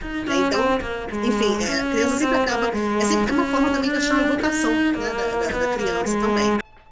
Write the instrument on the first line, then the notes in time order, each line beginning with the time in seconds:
cello
0.01 D#4
0.27 C#4
0.53 C4
0.81 A#3
1.11 G#3
1.66 C#4
2.21 C4
2.48 A#3
2.72 G#3
3.30 C#4
3.84 D4
4.42 D#4
4.94 A#3
5.52 B3
5.78 A#3
6.05 G#3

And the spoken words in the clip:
Né? Então, enfim, é, a criança sempre acaba. É, sempre, é uma forma também de achar uma vocação né, da, da, da criança também.